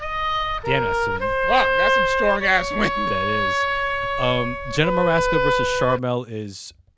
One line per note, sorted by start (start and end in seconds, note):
0.00 0.60 D#5
0.63 1.20 A#4
1.20 2.39 C5
2.39 4.79 C#5
4.82 5.99 B4